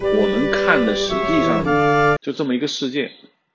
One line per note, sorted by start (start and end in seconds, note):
0.00 1.08 G3
0.00 1.64 G4
0.00 1.07 B4
0.00 1.09 D5
1.08 1.36 F#3
1.08 1.63 C#5
1.08 1.64 E5
1.37 1.62 E3
1.62 2.16 D3
1.62 2.17 A4
1.62 2.17 D5
1.62 2.17 F5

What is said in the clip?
我们看的实际上就这么一个世界，